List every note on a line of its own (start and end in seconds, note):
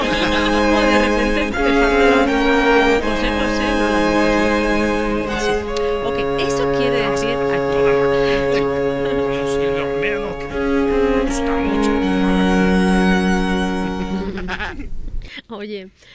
0.00 1.51 G#3
0.00 1.51 D#4
0.00 1.50 C5
0.00 1.51 G#5
1.52 2.98 C#4
1.52 1.90 C#4
1.52 2.26 G#4
1.52 2.26 F5
1.90 2.28 C4
2.26 3.00 A#3
2.26 3.01 A#4
2.26 3.01 G5
2.98 6.00 G#3
2.98 5.23 D#4
2.98 5.63 C5
2.98 5.27 G#5
5.25 10.50 G#4
5.25 5.63 F#5
5.63 10.51 C#5
5.63 12.01 F5
6.02 10.50 C#3
10.50 10.87 C#4
10.50 14.25 C#4
10.50 11.26 G#4
10.90 11.28 C4
11.28 11.63 A#3
11.28 14.28 A#4
11.63 12.00 G#3
12.01 14.26 F#3
12.01 14.26 F#5